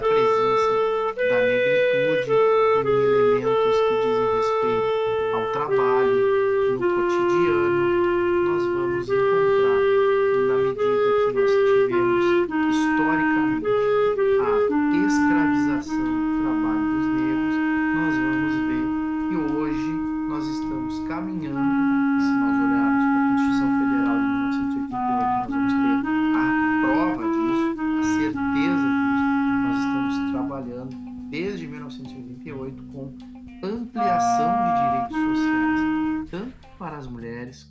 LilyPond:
\new Staff \with { instrumentName = "clarinet" } { \time 4/4 \tempo 4 = 53 a'4 b'4 a'8 gis'8 a'4~ | a'4 g'4 f'2 | g'4. gis'8 g'8 f'8 dis'4 | gis'8 g'16 gis'16 d'4 dis'2~ |
dis'2. cis'4~ | cis'2 b8 cis'8 dis'4 | e'8 dis'8 cis'2 b4~ | b2 ais4 dis'4 | }